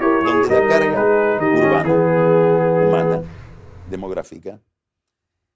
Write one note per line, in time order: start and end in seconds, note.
0.00 0.46 E4
0.00 0.23 G4
0.00 0.25 A#4
0.00 0.46 C#5
0.24 0.47 G#4
0.47 0.94 G3
0.47 1.60 D#4
0.47 0.92 A#4
0.47 0.94 D#5
0.93 1.37 G#3
0.93 1.38 G#4
0.93 1.39 B4
1.37 1.82 D#3
1.37 1.84 G4
1.37 1.84 D#5
1.60 1.83 C#4
1.82 3.19 E3
1.82 3.22 B3
1.82 3.20 G#4